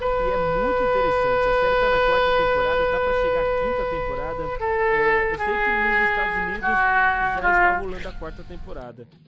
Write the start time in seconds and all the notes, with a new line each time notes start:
0.00 B4
4.59 A4
5.37 G#4
6.61 F#4
7.41 F4